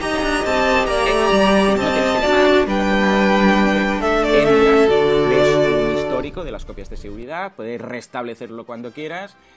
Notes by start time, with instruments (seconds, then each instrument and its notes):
0.00 cello D#4, viola G4, violin D#5 A#5
0.21 cello D4
0.44 cello C4, violin A5
0.86 cello A#3, violin D5 A#5
1.07 cello A3
1.31 cello G3
1.76 cello C4, violin D#5 A5
2.21 cello D4, viola F#4, violin D5
2.66 cello G3, viola D4, violin B4 G5
3.99 cello A3, violin A4 E5
4.23 violin D5
4.44 viola C#4, violin E5
4.87 cello D3, viola F#4, violin D5